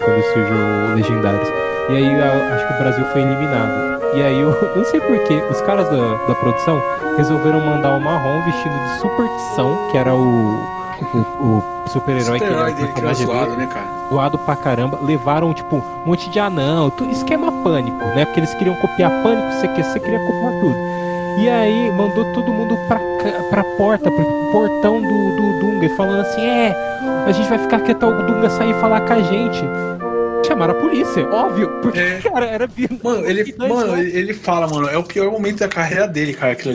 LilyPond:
<<
  \new Staff \with { instrumentName = "trumpet" } { \time 4/4 \tempo 4 = 60 f''4 dis''4 gis''8 fis''8 f''4 | dis''2 cis''4 fis''4 | gis''4 ais''2 gis''4~ | gis''1~ |
gis''2 g''2 | a''1 | ais''4 a''4 g''2 | f''2 d''2 | }
  \new Staff \with { instrumentName = "horn" } { \time 4/4 cis''4 ais'4 dis''4 cis''4~ | cis''4 c''4 cis''4 ais'4 | cis''1~ | cis''1~ |
cis''2. c''4~ | c''1 | d''4 a'4 d''4 c''8 g'8 | a'2 f'2 | }
  \new Staff \with { instrumentName = "trombone" } { \time 4/4 ais'8 gis'8 g'4 gis'2 | ais'4 gis'8 fis'8 f'4 fis'4 | f'4 fis'2 f'4~ | f'1~ |
f'2. e'4 | f'1~ | f'2. e'4 | c'2 ais4 c'4 | }
  \new Staff \with { instrumentName = "tuba" } { \time 4/4 ais4 dis'8 cis'8 c'8 gis8 cis'8 c'8 | ais4 gis4 cis'4 dis'4 | cis'8 b8 ais8 gis8 fis4 cis'4~ | cis'1~ |
cis'4 c'4 ais4 c'4 | f2. f'4 | d'4 c'4 ais4 c'4 | f2 ais2 | }
>>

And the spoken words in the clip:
Quando surgiu o Legendários. E aí, a- acho que o Brasil foi eliminado. E aí, eu não sei porquê, os caras da, da produção resolveram mandar o Marrom vestindo de Superstição, que era o, o, o super-herói que Super-herói era o dele que era zoado, dele. né, cara? zoado pra caramba, levaram, tipo, um monte de anão, tu- esquema pânico, né? Porque eles queriam copiar pânico, CQC queria copiar tudo. E aí mandou todo mundo pra, pra porta, pro portão do, do Dunga, falando assim: é, a gente vai ficar aqui até o Dunga sair falar com a gente. Chamaram a polícia, óbvio, porque, É. cara, era Mano, ele, mano ele fala, mano, é o pior momento da carreira dele, cara, aquilo